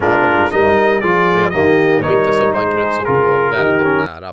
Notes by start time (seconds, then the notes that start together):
0.00 G#3 D4 F4 A#4
0.51 G3 D#4 A#4 D#5
1.01 F3 F4 G#4 D5
1.50 D#3 A#3 G4 D#5
2.01 G3 D#4 A#4 C#5
2.53 G#3 G#4 C5
3.05 C#3 F4 A#4
3.53 D#3 D#4 G4
3.83 C#4